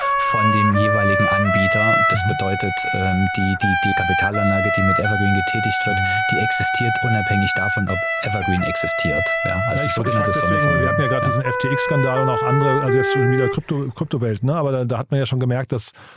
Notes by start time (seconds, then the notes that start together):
0.00 C#5
0.73 D5
1.44 E5
2.15 F#5
3.60 G5
4.32 E5
5.02 F#5
7.87 E5
8.23 F#5
8.41 G5
8.59 E5
10.04 D5
11.44 B4
12.15 A4
12.86 G4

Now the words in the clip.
von dem jeweiligen Anbieter. Das mhm. bedeutet, ähm, die, die, die Kapitalanlage, die mit Evergreen getätigt wird, mhm. die existiert unabhängig davon, ob Evergreen existiert. Ja, also ja, ich, sogenanntes ich deswegen, wir hatten ja gerade ja. diesen FTX-Skandal und auch andere, also jetzt wieder Krypto, Kryptowelt, ne? aber da, da hat man ja schon gemerkt, dass